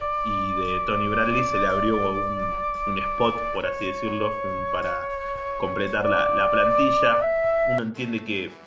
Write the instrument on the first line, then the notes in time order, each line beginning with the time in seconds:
flute
0.00 D5
3.62 C#5
6.02 D5
7.21 E5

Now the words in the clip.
y de Tony Bradley se le abrió un, spot, por así decirlo, para completar la, la plantilla. Uno entiende que